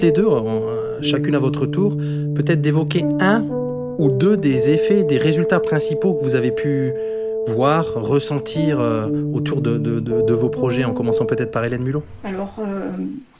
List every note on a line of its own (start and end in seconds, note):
0.00 0.98 A3
0.98 2.99 D3
2.99 3.49 D4
3.49 3.99 B3
3.99 4.49 G3
4.51 8.54 A3
8.54 9.03 D4
9.03 10.03 D3
10.09 10.56 A3
10.56 11.04 B3
11.04 11.55 A3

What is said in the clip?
les deux, chacune à votre tour, peut-être d'évoquer un ou deux des effets, des résultats principaux que vous avez pu voir, ressentir euh, autour de, vos projets, en commençant peut-être par Hélène Mulot? Alors, euh,